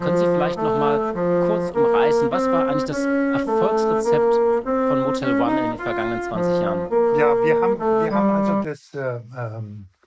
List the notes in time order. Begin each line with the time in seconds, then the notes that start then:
0.00 F3
0.56 A3
1.14 F3
1.74 A#3
2.30 C4
2.91 C#4
3.46 A3
4.03 A#3
4.64 C4
5.21 C#4
5.45 D#4
5.78 F4
6.33 F3
6.89 A#3
7.79 A3
8.09 G3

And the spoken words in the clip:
Können Sie vielleicht noch mal kurz umreißen, was war eigentlich das Erfolgsrezept von Motel One in den vergangenen 20 Jahren? Ja, wir haben, wir haben also das äh, ähm,